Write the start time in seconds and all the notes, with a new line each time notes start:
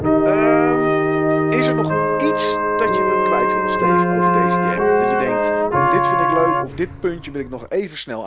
0.00 D#3 D#4 G4 D#5
1.89 G#3 G#4 C5
2.87 F#3
3.79 F3 F4
4.76 G#3 F#4
5.26 D#4
5.71 C#3 F4 C#5